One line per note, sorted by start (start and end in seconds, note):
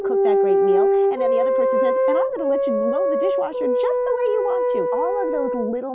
0.00 1.15 G4
1.15 2.31 C5
2.34 3.50 C#5
3.50 5.78 B4